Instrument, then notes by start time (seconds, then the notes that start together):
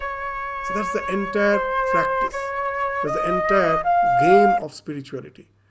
flute
0.00 C#5
1.52 C5
2.32 C#5
3.06 D#5
3.83 F5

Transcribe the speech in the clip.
So that's the entire practice. That's the entire game of spirituality.